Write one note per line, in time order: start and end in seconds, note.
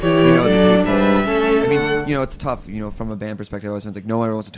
0.00 0.42 E3
0.00 0.44 E4
0.00 0.41 G4
0.00 0.42 C#5
0.42 0.83 F#3
0.42 1.24 D4
0.42 0.84 A4
0.42 0.83 D5
0.85 1.26 G3
0.85 1.26 B4
0.85 1.67 E5
1.24 1.67 A3
1.24 1.65 C#4
1.24 2.09 A4
1.67 2.09 D3
1.67 2.09 A3
1.67 2.11 F#5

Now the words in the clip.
you know the people. I mean, you know, it's tough. You know, from a band perspective, I always it's like no one ever wants to